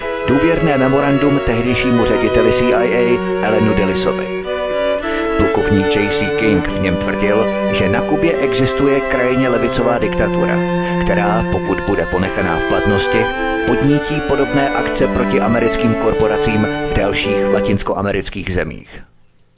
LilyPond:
<<
  \new Staff \with { instrumentName = "violin" } { \time 4/4 \tempo 4 = 108 e''2. dis''4~ | dis''4 cis''2. | d''4 e''4 fis''2 | d''2. e''4~ |
e''2 a''2~ | a''2 g''2~ | g''4 fis''2 e''4~ | e''4 fis''2 b'4 | }
  \new Staff \with { instrumentName = "violin" } { \time 4/4 b'4 cis''2~ cis''8 b'16 ais'16 | b'4 ais'2. | b'4 a'2. | b'2. c''4~ |
c''1~ | c''2. b'4 | a'2 b'2 | a'2. g'4 | }
  \new Staff \with { instrumentName = "viola" } { \time 4/4 gis'2 fis'2~ | fis'1~ | fis'4 e'4 d'2~ | d'4 g'2.~ |
g'2 f'2~ | f'2 g'2 | e'4 d'2. | cis'4 d'2. | }
  \new Staff \with { instrumentName = "cello" } { \time 4/4 e'8 dis'8 cis'8 b8 ais4 b4 | b,4 fis2. | b8 cis'8 d'8 cis'8 d'4 d4 | g2. c'4~ |
c'4 c4 f2~ | f4 f'4 e'4~ e'16 b8. | c'8 a8 d'8 cis'8 b8 a8 g4 | a4 d2 g4 | }
>>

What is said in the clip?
důvěrné memorandum tehdejšímu řediteli CIA Elenu Delisovi. Plukovník J.C. King v něm tvrdil, že na Kubě existuje krajně levicová diktatura, která, pokud bude ponechaná v platnosti, podnítí podobné akce proti americkým korporacím v dalších latinskoamerických zemích.